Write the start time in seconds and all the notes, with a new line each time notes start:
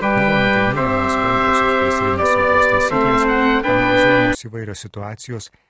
0.00 G3 G4 B4 G5
0.75 C4 C5 E5
2.17 B3 D5
2.89 A3 C4 C5 E5
3.27 F#5
3.62 B3 D4 B4 G5